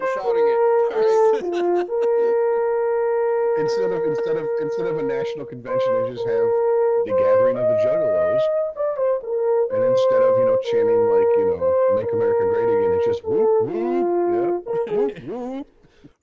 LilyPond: \new Staff \with { instrumentName = "horn" } { \time 4/4 \tempo 4 = 127 c''8 ais'4. a'4 f'4 | ais'1~ | ais'1 | c''4 ais'2 c''4 |
dis''2~ dis''8 d''8 c''8 ais'8~ | ais'8 c''2 ais'4.~ | ais'8 c''4 ais'2~ ais'8 | a'4 f'2 ais'8 gis'8 | }